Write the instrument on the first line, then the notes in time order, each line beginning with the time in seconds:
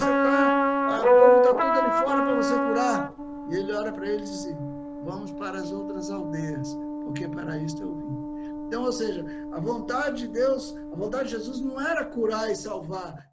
trombone
0.00 C#4
1.03 B3
1.58 E4
2.07 C#4
3.11 D4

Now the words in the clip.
você está? o povo está todo ali fora para você curar. E ele olha para eles e diz assim, vamos para as outras aldeias, porque para isso eu vim. Então, ou seja, a vontade de Deus, a vontade de Jesus não era curar e salvar